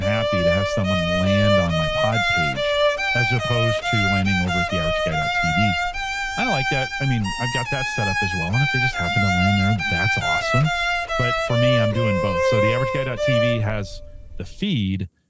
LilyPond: \new Staff \with { instrumentName = "violin" } { \time 4/4 \tempo 4 = 141 d''2 dis''4 d''4 | dis''4 f''4 d''4 g''4 | dis''4 f''4 g''8 f''8 dis''4 | f''2 g''2~ |
g''4 ais''4 gis''2 | g''4 f''2 g''4 | f''8 e''8 f''4 e''4 d''4 | c''2. d''4 | }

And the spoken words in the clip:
happy to have someone land on my pod page as opposed to landing over at the average guy.tv i like that i mean i've got that set up as well and if they just happen to land there that's awesome But for me, I'm doing both. So the average guy.tv has the feed,